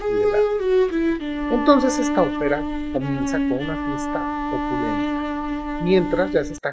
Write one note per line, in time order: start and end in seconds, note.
0.00 0.59 G#4
0.59 0.89 F#4
0.90 1.20 E4
1.20 3.00 D4
3.00 3.59 C#4
3.59 6.58 D4